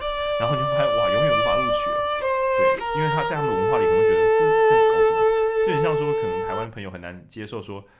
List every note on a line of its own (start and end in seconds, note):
0.00 2.21 D5
2.21 2.77 C5
2.79 3.34 A#4
3.34 6.65 A4